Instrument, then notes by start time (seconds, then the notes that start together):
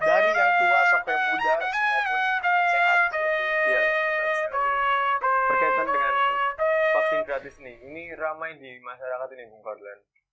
trumpet
0.00 D#5
0.34 F5
1.07 F#5
1.39 A#5
1.60 F#5
1.73 G#5
2.05 F#5
2.42 F5
3.12 D#5
4.51 C#5
5.21 C5
5.86 C#5
6.58 D#5